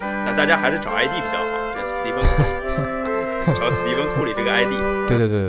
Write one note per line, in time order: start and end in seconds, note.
0.00 0.86 G3
0.00 0.86 D4
0.00 0.87 B4
0.00 0.84 G5
0.86 1.74 A3
0.86 1.73 A4
0.86 1.74 C5
0.86 2.60 F5
1.74 2.62 B3
1.74 3.03 G4
1.74 3.05 D5
2.60 3.45 C4
2.60 3.47 E5
3.03 3.24 A4
3.03 4.36 C5
3.26 3.47 A#4
3.45 4.32 F3
3.45 4.34 A4
3.45 5.18 D5
4.34 5.18 G3
4.34 5.18 G4
4.34 5.18 B4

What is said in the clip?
那大家还是找 ID 比较好。这史蒂芬库里，找史蒂芬库里这个 ID。对对对。